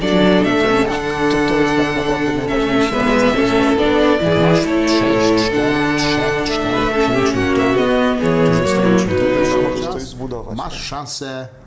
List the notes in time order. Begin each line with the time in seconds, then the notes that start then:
0.00 F#3 D4 A4 D5
0.43 A3 E5
0.66 C#4
0.87 D3 D4 F#5
2.46 A3 C#4 E5
2.90 G#3 B3 B4
3.33 A3 C#4 A4
3.76 B3 D4 D5
4.19 E3 E4 G#4
4.63 A3 A4 C#5
5.09 A2
5.50 D3 D4 F#5
6.47 A3 E5
6.71 B4
6.91 C#4 A4
7.13 G4
7.33 A#3 F#4 F#5
7.57 E5
7.74 B3 D#5
8.19 E3 G#4 C#5
8.64 F#3 A#3 F#4
8.83 E4
9.06 B2 F#3 D#4 B4